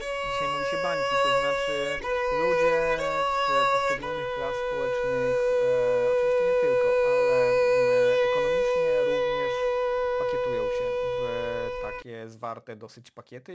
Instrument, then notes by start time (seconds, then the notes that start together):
violin
0.00 C#5
2.02 B4
2.99 C#5
4.01 B4